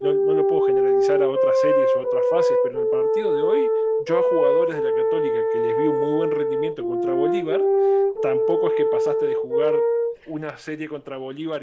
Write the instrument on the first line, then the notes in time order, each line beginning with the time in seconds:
horn
0.00 G4
1.33 C5
2.03 B4
2.74 A4
4.06 B4
4.72 A4
6.79 F4
7.46 G4
8.15 A4
9.50 A#4